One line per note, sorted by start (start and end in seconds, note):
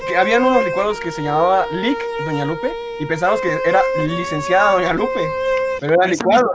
0.00 0.86 C5
0.88 3.23 A#4
3.23 4.08 C5
4.08 4.94 C#5
4.97 5.79 C5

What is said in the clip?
Que habían unos licuados que se llamaba Lick Doña Lupe y pensábamos que era licenciada Doña Lupe, pero era licuado.